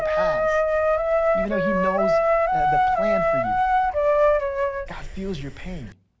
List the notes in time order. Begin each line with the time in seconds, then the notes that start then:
0.00 D#5
0.97 E5
1.49 C#5
1.97 E5
2.47 F#5
2.95 E5
3.43 F#5
3.93 D5
4.39 C#5